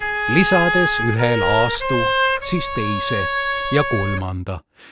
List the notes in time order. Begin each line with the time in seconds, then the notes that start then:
0.00 G#4
1.17 A#4
1.80 C5
2.40 C#5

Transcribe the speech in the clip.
lisades ühe laastu, siis teise ja kolmanda,